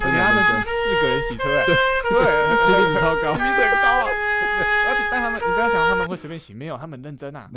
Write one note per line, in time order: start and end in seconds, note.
0.00 0.66 G#4
0.66 1.33 A#4
1.38 2.03 C5
2.03 3.38 A#4
3.38 4.04 G4
4.04 5.39 G#4
5.40 6.07 A#4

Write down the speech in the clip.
而且他们是四个人洗车，哎，对 对，CP 值超高，CP 值很高啊。对，而且但他们，你不要想他们会随便洗，没有，他们认真啊。